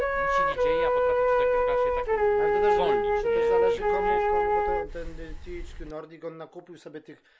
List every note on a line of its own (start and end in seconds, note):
0.00 0.54 C#5
0.56 2.04 B4
2.06 2.16 A4
2.16 3.23 G#4
3.23 3.77 A#4
3.80 4.88 G#4